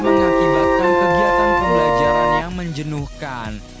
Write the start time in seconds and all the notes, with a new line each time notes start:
0.00 E4 G4 C5 A#5
0.82 F4 A5
1.61 A#3 D5 A#5